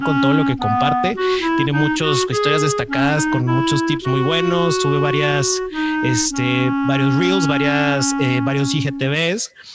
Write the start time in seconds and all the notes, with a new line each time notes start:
0.00 C#4
0.57 B3
1.14 F#4
1.39 E4
1.70 D#4
1.99 F#4
2.28 G#4
2.86 C#4
3.12 D#4
3.44 E4
4.01 F#4
5.70 D#4
6.30 C#4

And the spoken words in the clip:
con todo lo que comparte. Tiene muchas historias destacadas con muchos tips muy buenos. Sube varias, este, varios reels, varias, eh, varios IGTVs